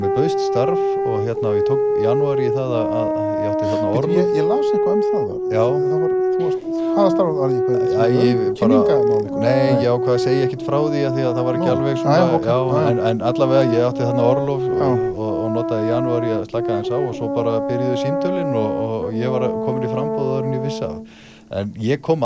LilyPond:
\new Staff \with { instrumentName = "horn" } { \time 4/4 \tempo 4 = 91 g'2 gis'2 | dis'2 gis'2 | fis'2 e'4 fis'4~ | fis'4 gis'4 cis'4 fis'4 |
e'2. fis'4 | e'4 cis'4 fis'4 e'4~ | e'4 f'8 fis'8 cis'2~ | cis'8. b16 a2. | }